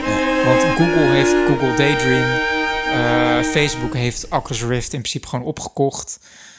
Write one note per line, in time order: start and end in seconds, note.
0.00 0.78 C4
0.00 0.78 D#4
0.00 0.78 C5
0.00 1.59 G#5
0.78 1.56 D4
0.78 1.58 F4
0.78 3.91 A#4
1.57 3.91 D#4
1.57 3.92 D#4
1.57 3.92 G5